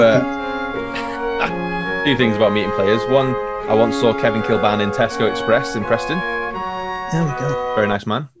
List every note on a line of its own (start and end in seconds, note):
0.00 0.38 C#4
0.00 2.20 C#4
0.00 0.72 G#4
0.00 1.09 F5
0.38 0.74 C4
0.74 1.46 A#3
0.74 1.46 A#4
1.11 1.47 F#5
1.46 1.82 F3
1.46 1.82 G#4
1.46 2.20 G#5
1.83 2.19 F#3
1.83 2.18 A#4
2.18 3.64 G#3
2.18 5.09 G#4
2.18 3.62 C5
2.18 3.64 D#5
3.66 4.37 C#4
3.66 7.27 C#5
3.66 5.09 F5
4.37 5.08 B3
5.08 5.80 A#3
5.08 5.82 C#4
5.08 5.81 F#5
5.81 6.19 B3
5.81 6.53 F4
5.81 6.54 G#5
6.19 6.53 A#3
6.53 7.26 F#3
6.53 7.96 F#4
6.53 7.26 A#5
7.27 7.96 B3
7.27 7.96 B4
7.27 7.96 D#5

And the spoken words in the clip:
remember- Two things about meeting players. One, I once saw Kevin Kilbane in Tesco Express in Preston. There we go. Very nice man.